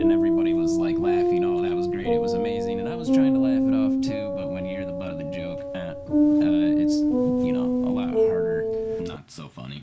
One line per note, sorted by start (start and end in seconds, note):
0.00 1.01 E4
1.01 2.02 F4
2.04 3.06 A#3
3.06 4.05 C4
4.05 6.09 C#4
6.09 7.10 D4
7.10 8.11 B3
8.11 9.13 A3